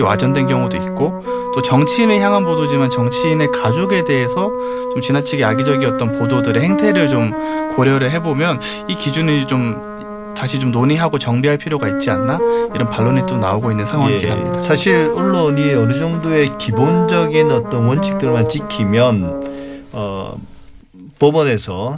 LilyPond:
\new Staff \with { instrumentName = "bassoon" } { \time 4/4 \tempo 4 = 97 fis2 b2~ | b1~ | b8. c'4 cis'4 d'4 dis'16~ | dis'8. gis2.~ gis16~ |
gis2. cis'8 c'8 | ais8 gis8 fis4 gis4 f4 | ais8 c'8 cis'4 gis4 a4 | ais8 gis8 g8 dis8 gis4 cis4 | }